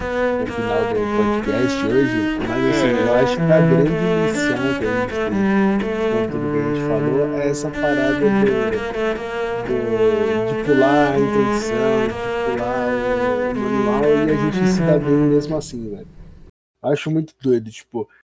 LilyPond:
\new Staff \with { instrumentName = "cello" } { \time 4/4 \tempo 4 = 124 b4 ais4 gis4 cis'4 | dis'4 e'4 b4 e4 | a4 d'8 cis'8 b8 a8 g4 | a4 d2. |
d'4 g8 a8 ais8 a8 ais4 | a2 d'4 gis4 | a4 ais4 b2 | gis4 a8 gis8 fis8 e8 d4 | }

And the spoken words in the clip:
pro final do podcast hoje, mas assim, eu É. acho que a grande lição que a gente tem com tudo que a gente falou é essa parada do, do de pular a introdução, de pular o, o manual e a gente se dá bem mesmo assim, velho. Acho muito doido, tipo,